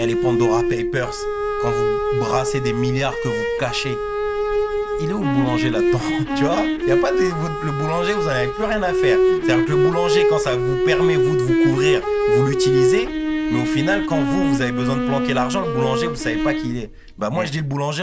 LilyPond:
\new Staff \with { instrumentName = "viola" } { \time 4/4 \tempo 4 = 115 f'2 gis'2~ | gis'2 ais'4 gis'4~ | gis'2 cis'8 dis'8 f'8 dis'8 | cis'8 dis'8 f'8 fis'8 gis'2~ |
gis'4 fis'4 e'8 fis'8 gis'4 | fis'2 e'8 fis'8 gis'4 | fis'4 dis'2 cis'4 | b2 ais4 dis'4 | }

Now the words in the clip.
y a les Pandora Papers, quand vous brassez des milliards que vous cachez, il est où le boulanger là-dedans? Tu vois? Il y a pas de, le boulanger, vous n'en avez plus rien à faire. C'est-à-dire que le boulanger, quand ça vous permet, vous, de vous couvrir, vous l'utilisez. Mais au final, quand vous, vous avez besoin de planquer l'argent, le boulanger, vous savez pas qui il est. Bah, moi, Ouais. je dis le boulanger,